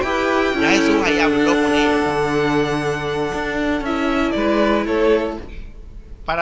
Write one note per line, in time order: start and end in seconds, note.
0.00 0.53 E4
0.00 0.54 G4
0.00 0.55 B4
0.00 1.02 G5
0.53 1.04 C#4
0.53 1.04 E4
0.53 4.36 A4
1.04 3.84 D4
1.04 2.05 D4
1.04 3.84 F#5
2.05 3.32 D3
3.34 3.81 D4
3.81 4.32 C#4
3.81 5.39 E4
3.81 4.31 E5
4.31 4.86 G#3
4.31 4.87 B4
4.31 4.82 D5
4.86 5.37 A3
4.86 5.37 A4
4.86 5.37 C#5